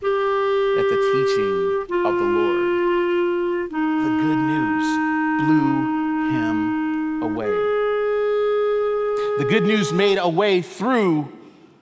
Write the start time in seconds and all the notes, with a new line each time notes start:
0.02 G4
1.88 F4
3.69 D#4
7.39 G#4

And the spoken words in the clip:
at the teaching of the Lord. The good news blew him away. The good news made a way through